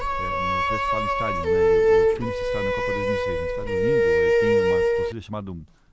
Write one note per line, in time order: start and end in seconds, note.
0.00 1.43 C#5
1.43 2.17 A4
2.21 3.66 B4
3.66 5.12 A#4